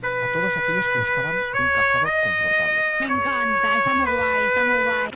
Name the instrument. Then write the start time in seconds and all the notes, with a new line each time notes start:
trumpet
0.02 B4
1.53 C#5
2.04 D#5
3.08 C#5
4.05 B4